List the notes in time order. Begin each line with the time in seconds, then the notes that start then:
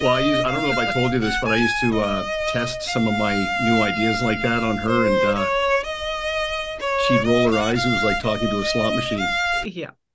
0.00 D#5
0.47 F5
1.21 F#5
1.45 G#5
1.91 D#5
2.86 F5
4.87 C5
5.36 C#5
5.83 D#5
6.80 C#5
7.24 D#5
7.52 F5
7.61 F#5
7.75 F5
8.23 D#5
9.17 F5